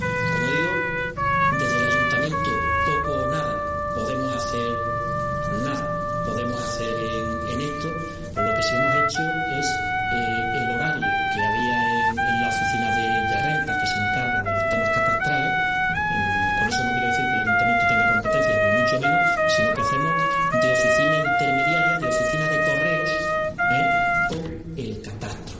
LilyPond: \new Staff \with { instrumentName = "trumpet" } { \time 4/4 \tempo 4 = 79 b'4. cis''8 d''4 cis''4 | d''1~ | d''2. e''4 | fis''2~ fis''8 g''8 a''4 |
g''2 fis''4 e''4 | fis''4 gis''4 fis''4 f''4 | dis''4 f''8 dis''8 cis''4 dis''4 | f''4 dis''2 f''4 | }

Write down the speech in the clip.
Como digo, desde el ayuntamiento poco o nada podemos hacer nada, podemos hacer en, esto, pero lo que sí hemos hecho es eh, el horario que había en, la oficina de, de rentas que se encarga de los temas catastrales, con eso no quiero decir que el ayuntamiento tenga competencias, ni mucho menos, sino que hacemos de oficina intermediaria, de oficina de correos, ¿eh? Con el catastro.